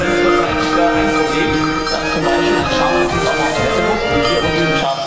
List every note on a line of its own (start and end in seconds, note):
0.00 0.44 D4
0.00 0.46 F4
0.00 2.64 A#4
0.00 0.46 F5
0.46 1.33 D#4
0.46 2.20 D#4
0.46 2.01 G5
1.33 1.77 D#3
1.78 2.20 D#4
2.01 2.21 G#5
2.20 2.64 D4
2.20 2.64 F4
2.20 2.64 A#5
2.64 3.08 C4
2.64 2.88 D#4
2.64 2.88 C5
2.64 3.08 G#5
2.88 3.11 F4
2.88 3.06 D5
3.06 3.55 A#3
3.06 3.33 G4
3.06 3.94 D#5
3.06 3.53 G5
3.33 3.54 D#4
3.54 3.96 A3
3.54 3.96 C5
3.54 4.41 F5
3.96 4.40 A#3
3.96 4.83 A#4
3.96 4.41 D5
4.41 4.62 D#4
4.41 4.83 D#5
4.41 4.83 G5
4.62 4.83 C#4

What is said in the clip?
wenn es dort bleibt, ist da ein Problem, dass zum Beispiel ein Schaf natürlich auch mal auf Toilette muss. Und hier unten im Schaf